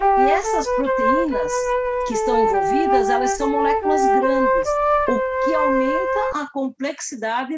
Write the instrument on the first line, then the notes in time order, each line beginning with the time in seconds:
flute
0.00 G4
0.43 A4
0.63 B4
0.85 C5
1.30 B4
2.11 A4
2.53 G4
3.39 A4
3.81 G4
4.22 C5
4.64 D5
5.06 C5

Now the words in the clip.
E essas proteínas que estão envolvidas, elas são moléculas grandes, o que aumenta a complexidade